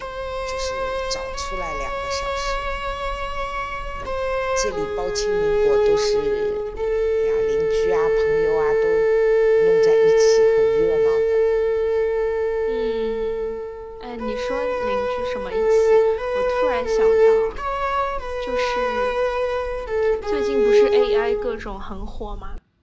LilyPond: \new Staff \with { instrumentName = "viola" } { \time 4/4 \tempo 4 = 89 c''2 cis''2~ | cis''2 c''4 gis'4~ | gis'2 a'2~ | a'1~ |
a'1~ | a'4 b'2 a'4 | b'4 a'4 cis''4 b'4~ | b'4. a'8 gis'2 | }